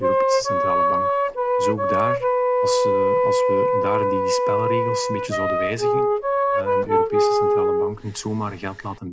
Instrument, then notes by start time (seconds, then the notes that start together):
saxophone
0.00 C5
0.42 C#5
1.34 B4
1.74 C#5
2.19 B4
5.29 D#5
5.75 G#4
6.19 C#5
6.62 B4
6.86 A4
7.08 G#4